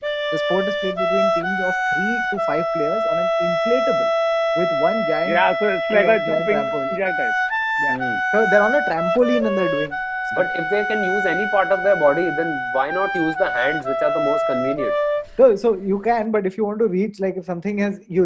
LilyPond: \new Staff \with { instrumentName = "clarinet" } { \time 4/4 \tempo 4 = 126 d''2 e''4 fis''4~ | fis''4 e''2.~ | e''1~ | e''2~ e''8. fis''4 a''16~ |
a''8. fis''2 e''8 d''8 cis''16~ | cis''8. fis''2.~ fis''16~ | fis''2. g''4 | fis''4 e''2 d''4 | }